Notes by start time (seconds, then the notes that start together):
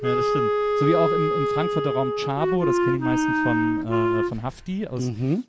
0.00 G#4
2.36 F#4
2.57 F4
2.98 D#4
3.87 F4